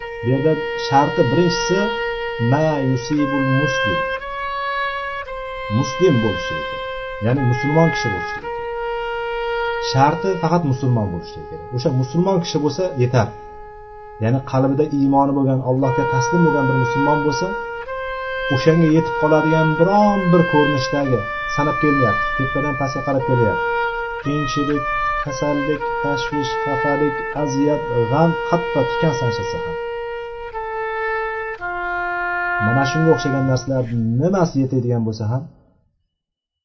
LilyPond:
\new Staff \with { instrumentName = "oboe" } { \time 4/4 \tempo 4 = 57 ais'2. c''4 | cis''4 c''2 gis'4 | ais'2 gis'2~ | gis'2. ais'4~ |
ais'4 c''4 ais'4 c''4 | d''2 ais'4 dis''8 d''8 | c''8 ais'8 a'4 ais'2~ | ais'4 a'4 f'2 | }